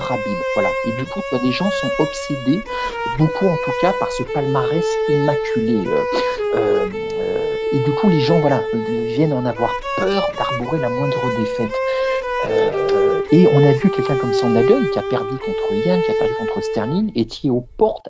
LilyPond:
\new Staff \with { instrumentName = "violin" } { \time 4/4 \tempo 4 = 113 c''2 cis''2~ | cis''4 b'8 ais'8 b'2 | a'2. b'4 | gis'4 a'2.~ |
a'2 b'8 cis''8 d''8 cis''8 | b'2 c''4 b'8 a'8 | g'4 a'4 g'2~ | g'4 a'2. | }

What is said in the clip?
Rabib. Voilà. Et du mmh. coup, tu vois, les gens sont obsédés, beaucoup en tout cas, par ce palmarès immaculé. Euh, euh, et du coup, les gens voilà, viennent en avoir peur d'arborer la moindre défaite. Euh, et on a vu quelqu'un comme Sandhagen qui a perdu contre Yann, qui a perdu contre Sterling et qui est aux portes